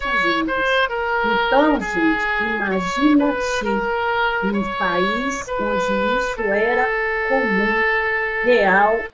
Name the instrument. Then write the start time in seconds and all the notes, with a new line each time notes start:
oboe
0.00 C#5
0.47 C5
0.89 A#4
1.80 G#4
2.70 C#5
3.19 B4
3.64 A#4
4.52 C#5
5.47 B4
6.36 A4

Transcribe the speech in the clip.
fazendas. Então, gente, imagina-te num país onde isso era comum, real